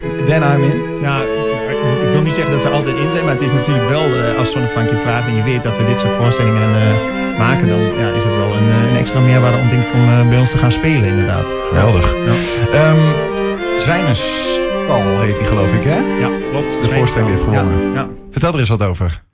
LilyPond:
<<
  \new Staff \with { instrumentName = "violin" } { \time 4/4 \tempo 4 = 106 b'2 cis''4 d''4 | e''8 d''8 cis''4 d''4 e''4 | fis''2 d''4 e''4 | f''4. dis''8 d''4 dis''4 |
f''2 g''2 | dis''2 d''4. dis''8 | f''4 dis''8 d''4. c''4 | ais'4 a'2 g'4 | }
  \new Staff \with { instrumentName = "violin" } { \time 4/4 gis'2 a'2 | b'4 fis'4. b'8 a'4~ | a'2 b'4 c''4~ | c''4 ais'8 a'8 ais'2 |
c''4 ais'2. | c''2 ais'2 | c''8 d''8 c''4. b'8 g'4~ | g'2 fis'4 d'4 | }
  \new Staff \with { instrumentName = "viola" } { \time 4/4 e'2. fis'4 | e'2 d'8 g'8 fis'8 e'8 | d'2 g'2 | c'4 f'2 dis'4~ |
dis'4 d'4 dis'4. f'8 | g'4 f'2 g'4 | f'8 d'8 dis'8 f'8 g'4 dis'4 | d'4 dis'4 d'8 c'8 b4 | }
  \new Staff \with { instrumentName = "cello" } { \time 4/4 e2 a4 gis8 fis8 | gis4 ais4 b4 cis'4 | d'4 d4 g4 c'8 ais8 | a8 g8 f4 ais8 gis8 g4 |
gis4 ais4 dis4 dis'8 d'8 | c'8 ais8 gis8 f8 ais4 a8 g8 | a8 b8 c'4 g4 dis8 f8 | g4 c4 d4 g,4 | }
>>